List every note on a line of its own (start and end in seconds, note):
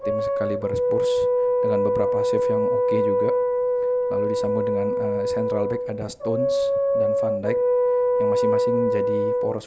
0.00 0.61 C#5
0.61 6.18 B4
6.19 7.43 C#5
7.43 9.58 B4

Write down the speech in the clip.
tim sekali Spurs dengan beberapa save yang oke okay juga. Lalu disambung dengan uh, central back ada Stones dan Van Dijk yang masing-masing jadi poros